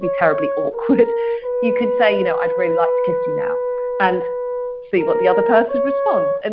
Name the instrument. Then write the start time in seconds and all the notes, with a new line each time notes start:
horn
0.00 C#5
0.73 A#4
1.42 B4
4.96 A#4
5.68 C#5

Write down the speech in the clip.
be terribly awkward. You could say, you know, I'd really like to kiss you now. And see what the other person responds. And